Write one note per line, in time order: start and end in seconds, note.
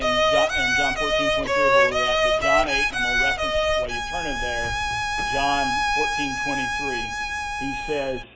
0.01 0.49 D#5
0.49 0.95 F#5
0.95 1.44 D#5
1.46 1.91 C#5
1.91 2.39 D#5
2.41 2.65 E5
2.67 2.92 G#5
2.93 3.37 F#5
3.37 3.86 D#5
3.88 8.23 G#5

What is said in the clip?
in John, in John 14, 23 where we are at, but John 8, and I'm going to reference while you're turning there, John 14, 23. He says,